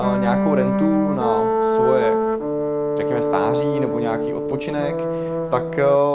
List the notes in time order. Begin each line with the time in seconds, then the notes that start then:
0.00 G3
1.17 A3
2.38 D3
4.77 E3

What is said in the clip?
nějakou rentu na svoje, řekněme, stáří nebo nějaký odpočinek, tak eh,